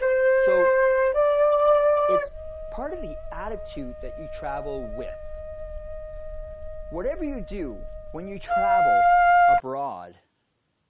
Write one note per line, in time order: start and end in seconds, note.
0.00 1.13 C5
1.13 2.24 D5
2.24 8.47 D#5
8.47 9.60 F5